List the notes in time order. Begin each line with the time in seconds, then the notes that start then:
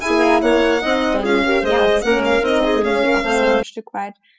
0.00 E4 G#4 G#5
0.41 A#3 C#5 F#5
0.81 C4 D#4 D#5
1.19 C#4 F4 G#4 F5
1.44 G4 A#4
1.61 G#3 G#4 C5 D#5
2.01 A#3 C#4 A#4 F#5
2.24 F5
2.41 C4 D#4 D#5
2.63 G#4
2.82 C#4 F5
3.03 A#4
3.23 A3 C4 C5